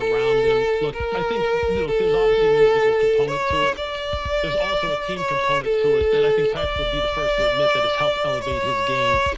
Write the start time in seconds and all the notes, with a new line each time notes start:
0.00 A4
0.93 A#4
1.87 A4
3.27 C#5
3.77 D5
5.16 C#5
5.63 A4
6.56 D5
8.41 C#5